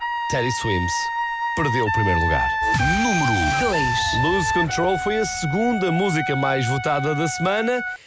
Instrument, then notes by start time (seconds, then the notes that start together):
trumpet
0.00 A#5
1.86 A5
2.79 G5
3.72 A5
4.68 F#5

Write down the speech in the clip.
Teddy Swims perdeu o primeiro lugar. Número 2. Lose Control foi a segunda música mais votada da semana